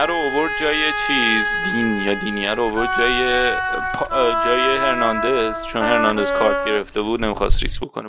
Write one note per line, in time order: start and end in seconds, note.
0.00 2.73 G#4
2.75 4.08 F#4
4.08 5.78 E4
5.78 6.12 D4
6.14 6.82 C#4